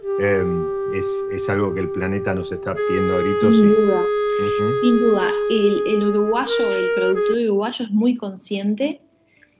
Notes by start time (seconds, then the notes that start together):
0.00 G4
2.74 G#4
6.45 A#4
7.13 G#4